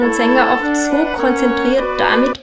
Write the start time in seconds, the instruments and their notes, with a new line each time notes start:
0.00 bassoon A3, clarinet E4, oboe A4, flute C#5
0.58 clarinet D4, bassoon D4, flute F#5
0.90 oboe B4
1.16 bassoon A#3, clarinet C#4, oboe C#5
1.76 bassoon B3, clarinet F#4, oboe B4, flute D5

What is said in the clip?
und Sänger oft so konzentriert damit